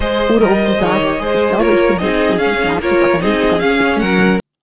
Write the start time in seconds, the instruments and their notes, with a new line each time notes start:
0.00 cello G#3, viola G#4, violin C5 D#5
0.39 cello G3, violin A#4, viola A#4
0.64 violin C5
0.78 cello D#3, viola G#4, violin C#5
1.02 viola G4
1.18 cello G#3, viola G#4, violin C5
1.57 cello A#3, viola F4, violin A#4 C#5
1.98 cello C4, viola D#4, violin G#4 D#5
2.38 cello C#4, viola C#4, violin F5
2.63 viola D#4
2.79 cello A#3, viola F4, violin A#4 C#5
3.18 cello C4, viola D#4, violin G#4 D#5
3.59 viola C#4, cello C#4, violin F5
3.99 cello F#3, violin A#4 F#5